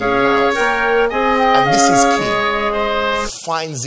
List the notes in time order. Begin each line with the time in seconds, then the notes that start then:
0.00 C#4 G#4 C#5 F5
0.53 A#3 A#4 G5
1.09 C4 G#4 D#5 G#5
1.38 G5
1.65 C#4 F5
1.91 C#5
2.17 G#3 D#5
2.72 C5